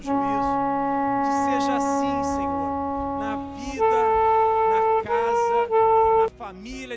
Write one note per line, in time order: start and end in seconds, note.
0.00 3.76 C#4
3.76 5.03 A4
5.07 5.67 A#4
5.67 6.28 A4